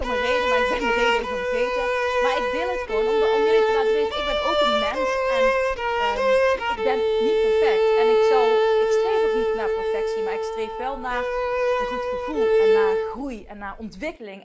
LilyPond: \new Staff \with { instrumentName = "violin" } { \time 4/4 \tempo 4 = 146 b'2 ais'4 b'4~ | b'2. a'4~ | a'2 d''2 | c''2 ais'4 c''4 |
ais'8 a'2.~ a'8~ | a'1~ | a'2. b'4~ | b'2 a'2 | }